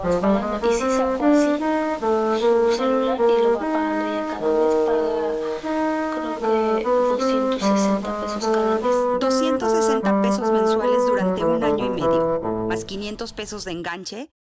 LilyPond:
\new Staff \with { instrumentName = "bassoon" } { \time 4/4 \tempo 4 = 150 f8 g8 gis8 ais8 c'4 d'4 | dis'4 a4 ais4 c'4 | ais4 dis'2 dis4~ | dis2 dis'2 |
a4 b4 c'4 g4 | gis4 a4 b4 c'4 | a4 g4 a4 b4 | fis8 e8 d8 b,8 e4 a,4 | }